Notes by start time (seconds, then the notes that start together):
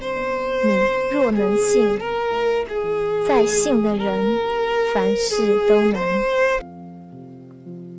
0.00 C5
1.35 G#4
1.99 A#4
2.68 G#4
3.98 A#4
5.29 G#4
5.94 C5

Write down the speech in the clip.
：“你若能信，在信的人凡事都能。”